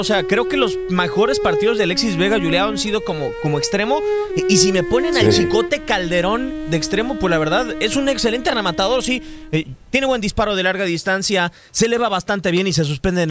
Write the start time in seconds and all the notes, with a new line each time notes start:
0.00 F#4
0.95 G#4
1.89 C#4
2.84 A#4
3.82 G#4
4.28 F#4
4.75 F4
5.71 D#4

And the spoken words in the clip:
O sea, creo que los mejores partidos de Alexis Vega Julián han sido como, como extremo. Y, y si me ponen al Sí. chicote Calderón de extremo, pues la verdad es un excelente rematador, sí. Eh, tiene buen disparo de larga distancia, se eleva bastante bien y se suspende en